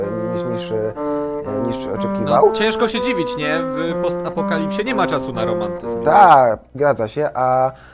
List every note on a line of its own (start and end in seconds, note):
0.00 0.94 F3
0.94 1.42 D3
1.43 1.91 C3
1.94 2.42 G3
2.42 2.90 A3
2.93 3.39 B3
3.39 3.88 C4
3.88 4.35 F3
4.35 4.83 G3
4.84 5.32 C3
5.33 5.80 F3
5.80 6.29 A#2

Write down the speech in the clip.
niż, niż niż oczekiwał. No, ciężko się dziwić, nie? W postapokalipsie nie ma czasu na romantyzm. Tak, zgadza się, a,